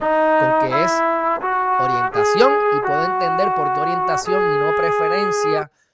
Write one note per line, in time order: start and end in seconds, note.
0.00 0.70 D#4
0.70 1.41 E4
1.41 2.11 F#4
2.12 2.83 G#4
2.83 4.24 F#4
4.25 5.62 G#4